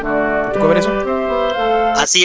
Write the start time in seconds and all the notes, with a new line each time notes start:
0.00 D3 A3 F#4 D5
0.50 G3 G4 B4
1.03 C4 C5 E5
1.28 B3
1.53 A3 A4 F5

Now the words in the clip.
¿Te tocó ver eso? Así